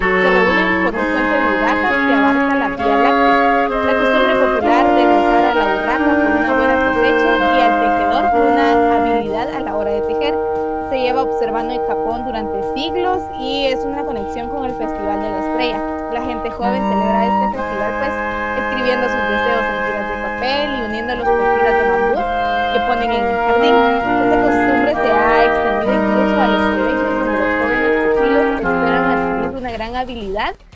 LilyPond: <<
  \new Staff \with { instrumentName = "flute" } { \time 4/4 \tempo 4 = 65 cis''4 c''4 cis''4 f''4 | dis''4 f''4 g''2 | f''2 g''2~ | g''1~ |
g''2 ais''4 gis''4~ | gis''2. g''4 | f''2. dis''4~ | dis''4 c''4 ais'4 gis'4 | }
  \new Staff \with { instrumentName = "oboe" } { \time 4/4 a'4 gis'2 cis''4 | c''4 ais'2 c''4~ | c''4 ais'2.~ | ais'1~ |
ais'2. c''4~ | c''2. g'4 | c''4 ais'4. gis'8 g'4 | ais'4. gis'4 g'8 f'4 | }
  \new Staff \with { instrumentName = "clarinet" } { \time 4/4 fis'8 e'8 dis'4 cis'4 gis'4~ | gis'8 fis'8 f'4 dis'2~ | dis'4 d'4 dis'2~ | dis'1~ |
dis'1~ | dis'1~ | dis'4. c'8 d'4 ais4 | dis'2~ dis'8 cis'8 c'4 | }
  \new Staff \with { instrumentName = "bassoon" } { \time 4/4 fis4 gis4 cis4 cis'4 | c'4 d'4 dis'8 d'8 c'8 ais8 | gis4 ais4 dis2~ | dis1 |
dis'2 g4 gis4~ | gis2. ais4 | gis4 ais4 ais,4 dis4 | g4 gis4 dis4 f4 | }
>>